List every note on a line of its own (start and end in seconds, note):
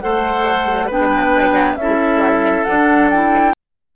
0.00 0.89 A3
0.00 0.89 A4
0.00 0.86 C5
0.00 0.88 F#5
0.86 1.76 B3
0.86 1.78 D4
0.86 1.74 B4
0.86 1.75 G5
1.75 2.64 C#4
1.75 2.66 E4
1.75 3.53 A4
1.75 2.63 E5
2.63 3.10 D4
2.63 3.53 D4
2.63 3.08 F#5
3.10 3.53 E4
3.10 3.53 G5